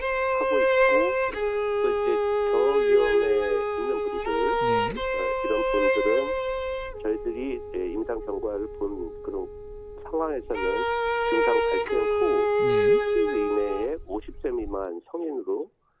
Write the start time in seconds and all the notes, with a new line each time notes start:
0.00 C5
1.33 G#4
4.24 A#4
4.96 C5
6.93 G#4
10.54 A#4
11.87 G#4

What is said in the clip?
하고 있고 또 이제 저 위험에 있는 분들 네. 어, 이런 분들은 저희들이 임상 경과를 본 그런 상황에서는 증상 발생 후 네. 일 이내에 50세 미만 성인으로